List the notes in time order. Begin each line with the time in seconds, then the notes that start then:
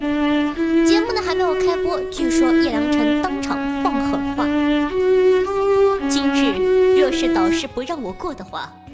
0.00 D4
0.56 E4
1.06 F#4
2.18 E4
2.71 D4
3.27 C#4
4.36 D4
4.89 F#4
5.44 G4
5.99 C#4
6.54 F#4
7.09 E4